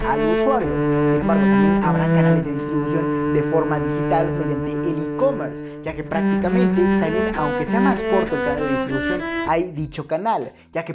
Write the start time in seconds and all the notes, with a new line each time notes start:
0.00 A3
0.63 D3
1.21 G3
1.84 E3
2.43 D3
6.13 G3
6.44 F#3
6.74 G3
7.03 A3
7.36 B3
7.66 G3
7.96 A3
8.28 B3
8.58 C4
8.89 D4
9.19 E4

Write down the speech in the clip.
al usuario. Sin embargo, también habrá canales de distribución de forma digital mediante el e-commerce, ya que prácticamente también, aunque sea más corto el canal de distribución, hay dicho canal, ya que